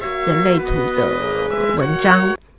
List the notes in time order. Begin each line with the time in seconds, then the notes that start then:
0.00 A#3 F#4 C#5 E5
0.57 B3 B4
0.64 D#5
1.19 A#3 G#4
1.49 G#3 E5
1.78 A#3 F#4 C#5 F#5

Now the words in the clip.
人类图的文章，